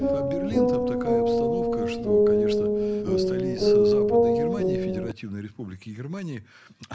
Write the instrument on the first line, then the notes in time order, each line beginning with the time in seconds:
tuba
0.00 C#4
0.54 B3
1.04 A#3
2.04 G#3
3.06 F#3
3.59 G#3
4.10 A#3
4.58 F#3